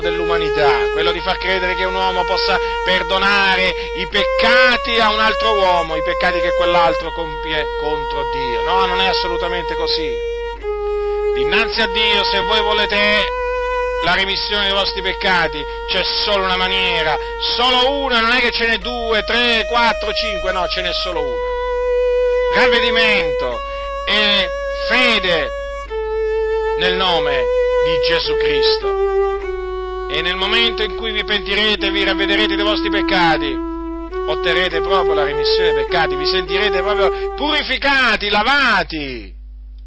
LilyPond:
\new Staff \with { instrumentName = "violin" } { \time 4/4 \tempo 4 = 51 gis'4 ais'2~ ais'8 c''8 | cis''4 c''4 ais'2~ | ais'4 gis'4 ais'4 b'4 | ais'1 |
dis''2 b'2 | cis''2 a'4 b'4 | a'8 g'8 fis'2 e'4~ | e'4 fis'8 g'8 a'8 fis'8 g'4 | }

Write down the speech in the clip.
dell'umanità, quello di far credere che un uomo possa perdonare i peccati a un altro uomo, i peccati che quell'altro compie contro Dio. No, non è assolutamente così. Dinanzi a Dio, se voi volete la remissione dei vostri peccati, c'è solo una maniera, solo una, non è che ce n'è due, tre, quattro, cinque, no, ce n'è solo una. Ravvedimento e fede nel nome di Gesù Cristo. E nel momento in cui vi pentirete e vi ravvederete dei vostri peccati, otterrete proprio la remissione dei peccati, vi sentirete proprio purificati, lavati